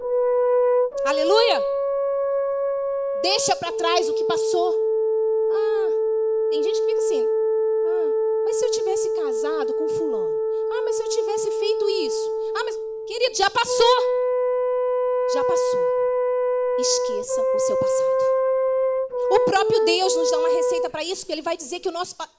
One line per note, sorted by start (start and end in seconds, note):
0.00 0.91 B4
0.91 3.64 C#5
3.66 13.65 A4
13.65 17.28 B4
17.28 19.10 C5
19.10 19.55 B4
19.55 20.00 A4
20.01 20.92 B4